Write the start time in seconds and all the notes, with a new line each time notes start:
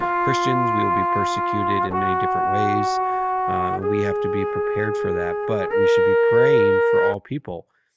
0.00 F4
1.92 F#4
3.81 G#4
5.70 A#4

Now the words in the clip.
Christians. We will be persecuted in many different ways, uh, and we have to be prepared for that. But we should be praying for all people,